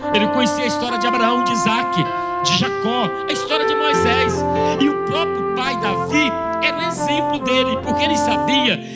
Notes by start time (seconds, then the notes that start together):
0.01 D4
0.88 F4
2.61 G4
3.49 A4
4.35 D4
4.77 G4
5.63 F4
6.11 E4
6.96 D4
7.38 C4
7.82 D4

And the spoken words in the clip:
Ele conhecia a história de Abraão, de Isaac, de Jacó, a história de Moisés. E o próprio pai Davi era o exemplo dele, porque ele sabia